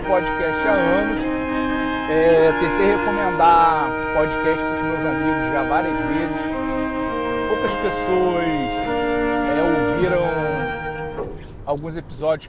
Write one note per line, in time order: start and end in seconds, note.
0.00 0.58 D#4
0.00 2.36 D#4
0.00 1.19 A#4
0.00 1.18 G5
0.58 1.17 C#4
1.18 2.37 C4
1.18 2.37 C5
1.18 3.54 G#5
2.36 3.57 D4
2.36 3.53 F4
2.36 6.49 A#4
3.57 5.92 D#4
3.57 8.86 D#4
3.57 7.67 G5
5.92 6.50 D4
6.50 7.08 C4
6.50 8.85 C5
7.08 7.67 A#3
7.67 8.85 G#3
7.67 10.01 F5
8.85 10.01 A#3
8.85 10.03 D4
8.85 11.20 A#4
10.01 11.18 D#3
10.01 11.21 A#3
10.01 11.18 G5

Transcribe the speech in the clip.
podcast há anos. É, tentei recomendar podcast para os meus amigos já várias vezes. Poucas pessoas é, ouviram alguns episódios